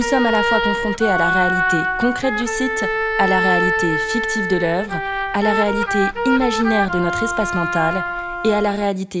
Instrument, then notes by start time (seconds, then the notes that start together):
oboe
0.00 A#4
0.99 F#4
2.22 G#4
2.44 A4
4.88 G4
5.41 A4
5.66 A#4
5.86 G4
6.15 A#4
6.39 A4
6.64 G4
6.87 F4